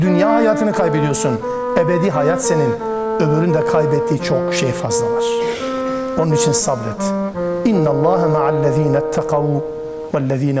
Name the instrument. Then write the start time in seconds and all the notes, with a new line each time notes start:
bassoon
0.03 D4
0.69 A3
1.40 B3
2.10 C4
2.42 A#3
2.78 A3
3.46 A#3
4.18 F3
4.87 A#3
5.58 C4
6.28 A#3
6.60 G#3
6.96 G3
7.33 F3
7.71 D#3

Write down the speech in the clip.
dünya hayatını kaybediyorsun. Ebedi hayat senin. Öbürün de kaybettiği çok şey fazla var. Onun için sabret. İnna Allah ma'allezine ettekav vellezine